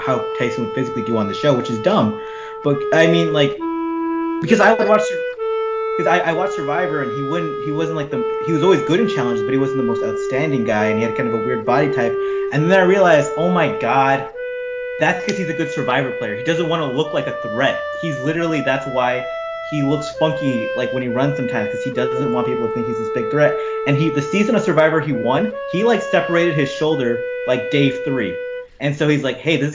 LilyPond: \new Staff \with { instrumentName = "clarinet" } { \time 4/4 \tempo 4 = 67 a'2. gis'4 | e'4 b'4 a'4 gis'4~ | gis'4 a'4 g'2 | a'4 g'4 a'2 |
b'2. d''4~ | d''8 e''2 c''4 b'8~ | b'8 a'2.~ a'8 | b'8 cis''4. b'2 | }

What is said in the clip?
how Tyson would physically do on the show, which is dumb. But I mean like because I would watch because I, I watched Survivor and he wouldn't he wasn't like the he was always good in challenges, but he wasn't the most outstanding guy and he had kind of a weird body type. And then I realized, oh my god, that's because he's a good survivor player. He doesn't want to look like a threat. He's literally that's why he looks funky like when he runs sometimes because he doesn't want people to think he's this big threat. And he the season of Survivor he won, he like separated his shoulder like day three. And so he's like, hey, this